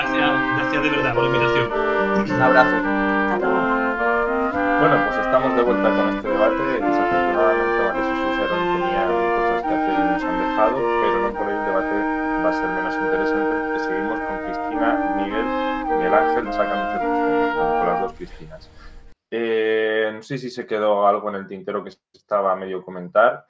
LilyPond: <<
  \new Staff \with { instrumentName = "flute" } { \time 4/4 \tempo 4 = 106 c''2 d''4 ais'4 | c''4 ais'4 c''4 d''8 dis''8 | f''4 dis''4 d''4 c''4 | f''4 g''2 a''8 g''8 |
f''4 g''4 a''4 ais''4 | g''1~ | g''4. f''8 g''4 gis''4 | g''4 f''2 g''4 | }
  \new Staff \with { instrumentName = "oboe" } { \time 4/4 g'4. a'8 ais'4 d'4 | a'4 g'4 f'2 | g'4. a'8 b'4 c''8 b'8 | a'4 d''4 c''2 |
d''4 ais'4 c''4 d''4 | ais'1~ | ais'2. c''4 | g'4 c''4 ais'2 | }
  \new Staff \with { instrumentName = "clarinet" } { \time 4/4 dis'2 f'4 g'4 | d'2 c'4 ais8 c'8 | d'4 c'4 d'4 e'4 | f'2 e'4 f'4~ |
f'4 dis'2 f'4 | dis'1~ | dis'1~ | dis'2 d'4 ais4 | }
  \new Staff \with { instrumentName = "bassoon" } { \time 4/4 c4 c'4 ais4 a8 g8 | fis4 g4 a4 ais4 | b4 c'4 g4 c'4 | d'8 c'8 ais4 c'4 f4 |
ais4 dis'8 d'8 c'4 ais4 | dis'2. dis4~ | dis4 dis'4 d'4 c'4 | ais4 gis4 ais4 dis4 | }
>>